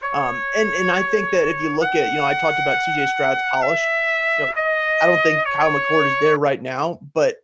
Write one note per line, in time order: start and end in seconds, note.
0.01 1.80 C#5
1.80 3.62 F#5
3.62 4.53 E5
4.55 5.45 D#5
5.45 6.36 C#5